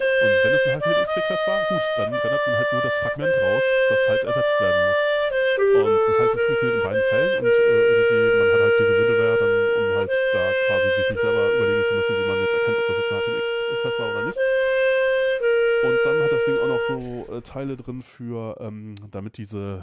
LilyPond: \new Staff \with { instrumentName = "clarinet" } { \time 4/4 \tempo 4 = 113 c''4. d''8 dis''2 | d''2 c''2 | d''2 c''8 g'8 a'4 | ais'4 c''4 ais'2~ |
ais'2. c''4~ | c''4 ais'2.~ | ais'2. c''4~ | c''4 ais'2. | }